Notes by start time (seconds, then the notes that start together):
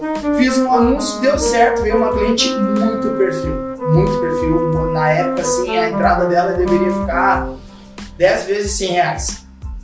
0.00 D#4
0.22 D4
0.46 C4
0.71 A#3
0.95 G#3
1.39 A#3
1.89 B3
2.36 C4
3.78 B3
5.17 C4
5.42 B3
5.66 A3
5.90 G3
6.13 F3
6.64 G3
7.09 C3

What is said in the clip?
fiz um anúncio, deu certo, veio uma cliente muito perfil, muito perfil, na época assim, a entrada dela deveria ficar 10 vezes 100 reais.